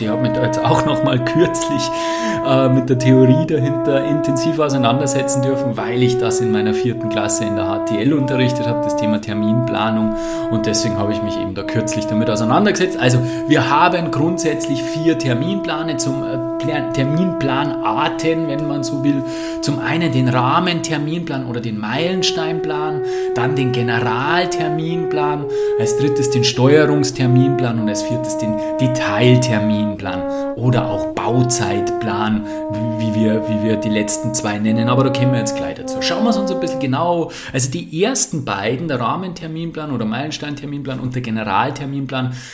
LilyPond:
\new Staff \with { instrumentName = "horn" } { \time 4/4 \tempo 4 = 52 dis'4 e'4. dis'8 e'4 | cis'4 fis'4 e'4 d'4 | e'2 dis'4 e'4~ | e'1~ |
e'2. fis'4~ | fis'4 f'8 fis'8 gis'4 fis'8 f'8 | dis'2 cis'8 dis'8 f'4 | dis'2 cis'4 c'4 | }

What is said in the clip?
Ich habe mich da jetzt auch noch mal kürzlich äh, mit der Theorie dahinter intensiv auseinandersetzen dürfen, weil ich das in meiner vierten Klasse in der HTL unterrichtet habe, das Thema Terminplanung. Und deswegen habe ich mich eben da kürzlich damit auseinandergesetzt. Also wir haben grundsätzlich vier Terminplane zum äh, Terminplanarten, wenn man so will. Zum einen den Rahmenterminplan oder den Meilensteinplan, dann den General Generalterminplan, als drittes den Steuerungsterminplan und als viertes den Detailterminplan oder auch Bauzeitplan, wie wir, wie wir die letzten zwei nennen. Aber da kommen wir jetzt gleich dazu. Schauen wir es uns ein bisschen genau. Also die ersten beiden, der Rahmenterminplan oder Meilensteinterminplan und der Generalterminplan,